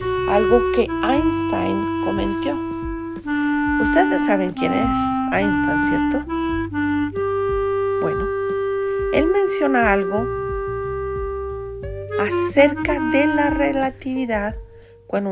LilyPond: \new Staff \with { instrumentName = "clarinet" } { \time 4/4 \tempo 4 = 139 fis'2 e'2~ | e'2.~ e'8 d'8~ | d'2~ d'8 c'4.~ | c'8 d'2 e'4 d'8~ |
d'8 g'2.~ g'8~ | g'1~ | g'1 | gis'8 f'8 d'8 dis'16 f'16 dis'2 | }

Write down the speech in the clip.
algo que Einstein comentó. Ustedes saben quién es Einstein, ¿cierto? Bueno, él menciona algo acerca de la relatividad cuando